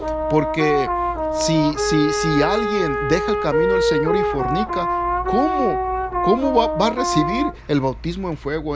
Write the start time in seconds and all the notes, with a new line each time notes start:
0.00 D#4
0.58 F#4
0.87 F4
1.15 D#4
1.74 G#4
3.50 A#4
4.05 G#4
4.38 F#4
4.68 F4
5.24 F#4
6.11 F4
6.40 D#4
6.96 F4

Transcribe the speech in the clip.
Porque si, si, si alguien deja el camino del Señor y fornica, ¿cómo? ¿Cómo va, a recibir el bautismo en fuego?